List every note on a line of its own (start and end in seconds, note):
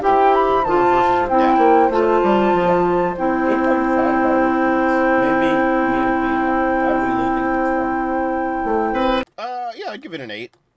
0.00 0.65 E4
0.00 0.62 G4
0.00 8.93 C5
0.00 0.34 G5
0.34 0.64 B5
0.64 1.29 F4
0.64 1.30 F4
0.64 1.27 A5
1.28 1.57 C4
1.28 1.91 E4
1.28 1.91 G5
1.57 1.89 A#3
1.89 2.20 A3
1.89 3.16 F4
1.89 3.17 A5
2.23 2.53 G3
2.53 3.15 F3
3.16 8.64 C4
3.16 9.23 E4
3.16 9.23 G5
8.64 8.92 A3
8.92 9.23 C4
8.92 9.23 B4